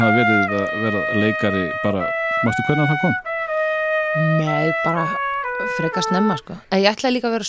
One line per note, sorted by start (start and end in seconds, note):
0.00 0.48 F5
0.48 1.97 D#5
1.99 2.46 E5
2.46 3.21 F#5
3.25 3.47 E5
3.47 4.46 D#5
4.46 4.95 E5
4.95 5.43 C#5
5.43 5.92 B4
5.92 6.41 A4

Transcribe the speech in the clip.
hafi verið að vera leikari bara, mástu hvernig það kom? Nei, bara freka snemma sko. Ég ætlaði líka að vera